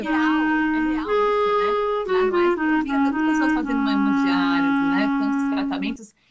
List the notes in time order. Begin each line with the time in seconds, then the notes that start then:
0.03 D#4
1.05 G#4
2.05 F#4
2.31 F4
2.56 D#4
2.85 C#4
3.11 D#4
3.62 C#4